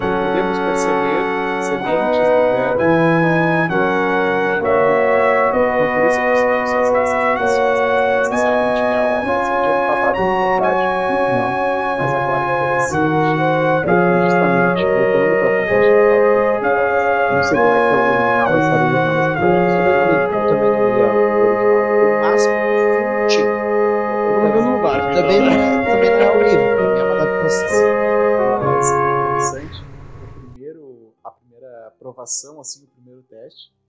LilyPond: <<
  \new Staff \with { instrumentName = "trumpet" } { \time 4/4 \tempo 4 = 65 fis''2. gis''4 | fis''4 e''4 dis''4. e''8 | fis''4 gis''2 ais''8 gis''8~ | gis''2 fis''4 f''4 |
dis''2 f''4 gis''4 | fis''4 f''4 dis''2~ | dis''2. f''4~ | f''4 dis''2 cis''4 | }
  \new Staff \with { instrumentName = "horn" } { \time 4/4 a'2 b'2 | ais'4 cis''4 b'2 | cis''4 dis''4 cis''2~ | cis''4. c''8 ais'8 c''8 cis''4~ |
cis''4 c''4 cis''2~ | cis''8 c''8 cis''4 c''2~ | c''2. cis''4~ | cis''2 c''4 gis'4 | }
  \new Staff \with { instrumentName = "trombone" } { \time 4/4 cis'2 dis'4 e'8 dis'8 | cis'4 fis'2.~ | fis'2 f'4 fis'4~ | fis'4 f'4 fis'4 gis'4 |
ais'4 gis'2 f'4 | fis'4 gis'2.~ | gis'1 | ais'2 gis'8. fis'16 f'4 | }
  \new Staff \with { instrumentName = "tuba" } { \time 4/4 fis2 b4 e4 | fis4 ais4 b2 | ais4 b4 cis'4 fis4 | cis'4 cis4 dis4 f4 |
fis4 gis4 cis'4 ais4 | dis4 f8 fis8 gis2~ | gis2. cis'8 c'8 | ais8 gis8 fis4 gis4 cis4 | }
>>